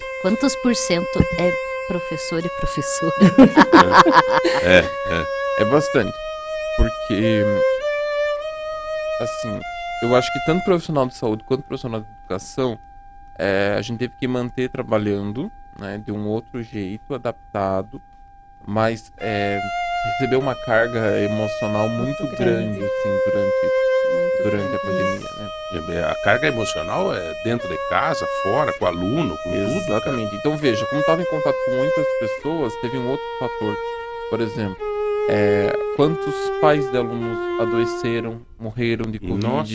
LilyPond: \new Staff \with { instrumentName = "violin" } { \time 4/4 \tempo 4 = 50 c''2 cis''4 c''4 | cis''4 dis''4 c''8 d''8 dis''4 | f''4 g''2.~ | g''1 |
f''4 dis''2 c''4~ | c''8 cis''8 dis''2 cis''4 | dis''4. cis''8 c''4 ais'4~ | ais'4 gis'4 g'4 f'4 | }